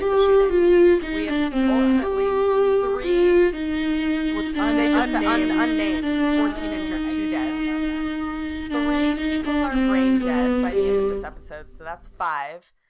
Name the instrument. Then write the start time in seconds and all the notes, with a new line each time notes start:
viola
0.00 G4
0.50 F4
1.02 D#4
1.29 D4
1.51 C4
2.01 G4
3.03 F4
3.52 D#4
4.54 D4
5.05 D#4
6.02 D4
6.56 D#4
8.70 D4
9.17 D#4
9.45 D4
9.70 C4
10.20 B3
10.72 G3